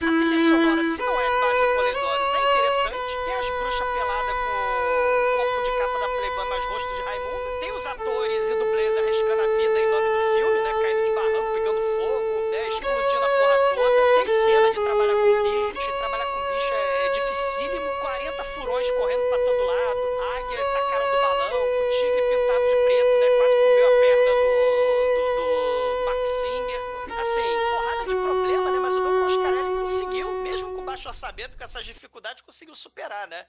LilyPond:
\new Staff \with { instrumentName = "violin" } { \time 4/4 \tempo 4 = 62 e'4 b'4 cis''4 b'4~ | b'1~ | b'16 a'2.~ a'8.~ | a'4~ a'16 cis''4 b'8 a'8 gis'8.~ |
gis'16 cis''2. b'8.~ | b'4~ b'16 cis''4 b'4.~ b'16~ | b'1 | ais'4 fis'2. | }